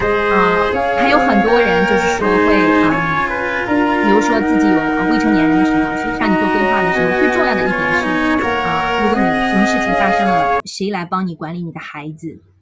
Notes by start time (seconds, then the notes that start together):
0.00 G#3 G#4 C5 D#5
0.71 C#4 C#5 F5
1.12 C4
1.44 A#3 A#4 G5
2.18 G#3 D#4 C5 G#5
2.89 C#4 F4 C#5
3.29 B4
3.65 D4 A#4 A#5
4.39 D#4 F#5
6.19 F#4 D#5 A#5
6.57 C#4
6.93 B3 G#5
7.66 F4 C#5
8.02 D#4
8.41 A#3 A#4 F#5
9.14 C4 G#4 D#5
9.86 C#4 F5
10.25 C#5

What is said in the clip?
啊，还有很多人就是说会，嗯，比如说自己有未成年人的时候，实际上你做规划的时候，最重要的一点是，啊，如果你什么事情发生了，谁来帮你管理你的孩子？